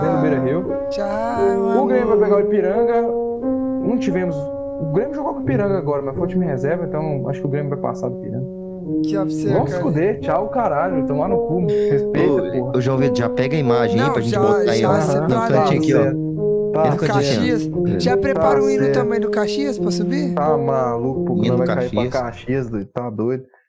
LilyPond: \new Staff \with { instrumentName = "tuba" } { \time 4/4 \tempo 4 = 88 c'4 cis'4 g4 gis4 | ais4 c'4 cis'2 | cis4 fis2.~ | fis4 dis4 cis4 cis'4 |
c'8 ais8 gis4 cis'4 b4 | ais4 gis4 fis4 dis4 | gis4 cis8 dis8 f8 g8 gis4~ | gis4 f4 ais4 f4 | }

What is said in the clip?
dentro do Beira Rio. Tchau, o Grêmio vai pegar o Ipiranga. Não tivemos. O Grêmio jogou com o Ipiranga agora, mas foi o time reserva, então acho que o Grêmio vai passar do Ipiranga. Que você, Vamos se fuder, tchau, caralho. Tomar no cu. Respeita, Ô, porra. O João Vitor, já pega a imagem não, aí pra gente já, botar aí, ó. No cantinho aqui, ó. Tá, do Caxias. É. Já prepara tá o hino também do Caxias pra subir? Tá maluco, porque não vai Caxias. cair pra Caxias, tá doido.